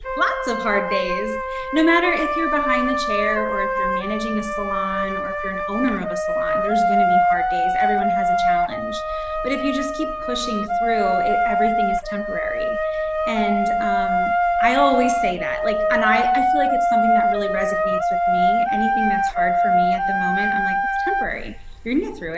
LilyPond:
\new Staff \with { instrumentName = "flute" } { \time 4/4 \tempo 4 = 90 c''2. d''4~ | d''4 c''4 d''2~ | d''4 dis''4 f''4 fis''4 | f''4 dis''2. |
f''2 dis''2 | f''2. dis''4 | fis''4 f''4 dis''4 f''4 | g''4 f''4 g''2 | }